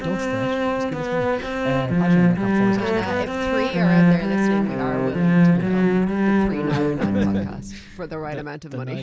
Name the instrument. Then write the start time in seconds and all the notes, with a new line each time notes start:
cello
0.00 C4
0.92 B3
1.42 C4
1.89 F3
2.36 G3
2.80 A3
3.04 B3
3.27 C4
3.73 F3
4.20 G3
4.67 C3
5.13 F3
5.61 F#3
6.07 G3
6.51 D3
7.00 G2